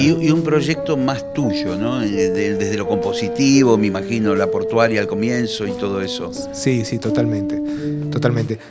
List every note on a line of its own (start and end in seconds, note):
0.00 0.68 E3
0.73 1.40 C#4
1.40 2.10 D4
2.12 2.83 A3
2.83 3.52 A#3
3.52 4.21 G3
4.21 5.62 A3
5.63 6.34 B3
6.35 7.05 C#4
7.07 7.76 D4
7.76 8.47 D3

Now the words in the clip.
y, y un proyecto más tuyo, ¿no? Eh, de- desde lo compositivo, me imagino, la portuaria al comienzo y todo eso. Sí, sí, totalmente. Totalmente.